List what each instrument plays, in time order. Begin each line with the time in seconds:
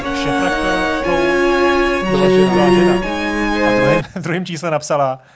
0.00 cello A#3, viola C#4, violin C#5 F#5
0.51 viola D#4
1.03 cello C#4, viola F4, violin G#5
2.01 cello F#3, viola F#4, violin A#5
2.50 viola F4
3.02 cello G#3, viola D#4, violin G#5
3.54 violin C5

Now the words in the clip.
a šéfraktorkou Byla šéf- žena. byla žena. A druhým, v druhém čísle napsala,